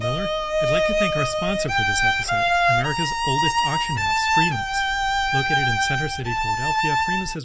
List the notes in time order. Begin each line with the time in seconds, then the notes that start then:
0.00 D#5
1.67 G5
2.27 F5
2.84 A#5
3.97 A5
4.51 G5
6.24 A5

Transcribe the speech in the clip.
Miller. I'd like to thank our sponsor for this episode, America's oldest auction house, Freeman's. Located in Center City, Philadelphia, Freeman's has